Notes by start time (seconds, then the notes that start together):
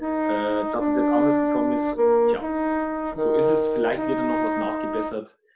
0.00 D#4
0.78 D4
1.96 A#3
2.41 D#4
3.15 D#3
3.96 D#4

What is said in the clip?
Äh, dass es jetzt anders gekommen ist, tja, so ist es. Vielleicht wird dann noch was nachgebessert.